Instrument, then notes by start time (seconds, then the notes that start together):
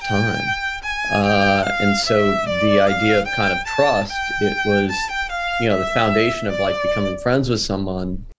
violin
0.00 G5
0.82 G#5
1.23 G5
1.62 F5
2.06 E5
2.46 D5
2.87 F5
3.25 G5
3.65 A5
4.09 G5
4.89 A5
5.09 G5
5.29 F5
5.68 E5
6.49 D5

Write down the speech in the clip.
time, uh, and so the idea of kind of trust, it was, you know, the foundation of like becoming friends with someone,